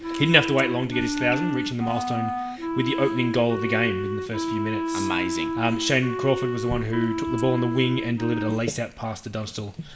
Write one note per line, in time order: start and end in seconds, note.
0.00 0.86 E4
0.87 1.73 D4
1.76 2.58 B3
2.58 3.43 E4
3.46 4.29 F#4
4.29 5.98 E4
5.98 6.84 F#4
6.89 8.14 E4
8.14 8.57 D#4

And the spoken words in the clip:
He didn't have to wait long to get his thousand, reaching the milestone with the opening goal of the game in the first few minutes. Amazing. Um, Shane Crawford was the one who took the ball on the wing and delivered a lace-out pass to Dunstall,